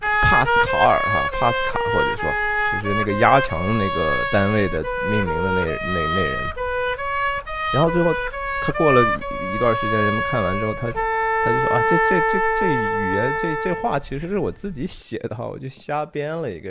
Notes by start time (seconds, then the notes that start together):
0.01 G#4
0.44 A#4
0.66 C5
0.88 C#5
1.31 C5
1.73 A#4
2.17 G#4
2.83 C#5
3.08 C5
3.48 C#5
4.83 B4
5.26 A#4
5.66 D#5
6.56 B4
6.97 C#5
7.46 D#5
7.86 B4
8.32 C#5
8.73 D5
9.20 C#5
10.94 A4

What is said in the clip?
帕斯卡尔哈，帕斯卡，或者说就是那个压强那个单位的命名的那那那人。然后最后他过了一段时间，人们看完之后，他他就说啊，这这这这语言这这话其实是我自己写的，我就瞎编了一个。